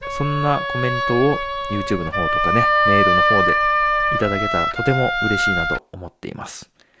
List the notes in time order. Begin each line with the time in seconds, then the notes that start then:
0.01 C#5
2.11 D5
4.21 E5
4.75 F5